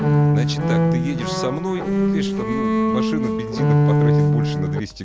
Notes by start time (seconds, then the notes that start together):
0.00 D3
0.59 E3
1.19 F#3
1.83 G3
2.37 A3
3.57 D3